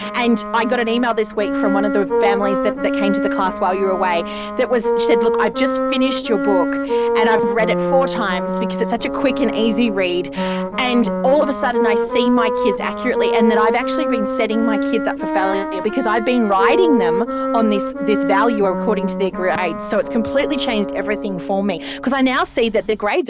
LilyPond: \new Staff \with { instrumentName = "bassoon" } { \time 4/4 \tempo 4 = 87 gis2 cis'4 ais8 c'8 | cis'4 gis2 ais4 | c'4 cis'4 ais4 f4 | fis4 cis2 fis8 gis8 |
fis8 gis8 ais8 b4 gis8 ais4 | c'4 cis'4 dis'4 f'4 | ais4 c'4 cis'4 fis4 | gis4 cis2. | }